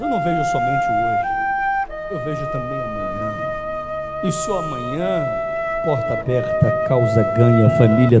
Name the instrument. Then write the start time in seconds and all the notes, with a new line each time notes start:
flute
0.00 F5
1.23 G5
1.88 D#5
4.98 E5
6.24 D#5
6.87 E5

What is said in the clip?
eu não vejo somente o hoje, eu vejo também amanhã. E o seu amanhã, porta aberta, causa ganha, família